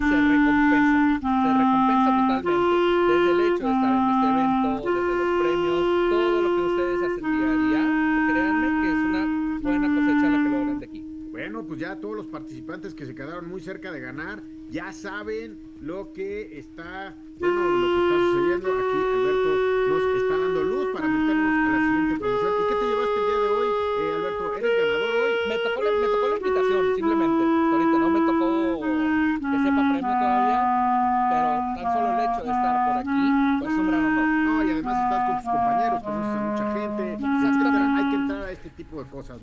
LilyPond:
\new Staff \with { instrumentName = "clarinet" } { \time 4/4 \tempo 4 = 50 d'4 c'4 f'4 c'4 | f'2 dis'2 | d'4 dis'2.~ | dis'2~ dis'8 f'4 fis'8~ |
fis'4. dis'4 gis'4.~ | gis'8 ais'4 gis'8 fis'8 e'4. | dis'8 cis'8 b4. ais8 b8 cis'8 | dis'4 b8 ais8 gis4 cis'4 | }